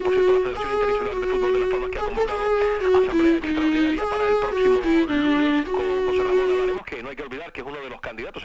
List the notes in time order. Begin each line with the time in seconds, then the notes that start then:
0.00 F#4
0.55 G#4
1.11 F#4
1.97 G#4
2.16 A4
2.27 G#4
2.80 F#4
3.12 E4
3.42 D#4
3.97 G#4
4.51 F#4
4.84 E4
5.07 D4
5.66 F#4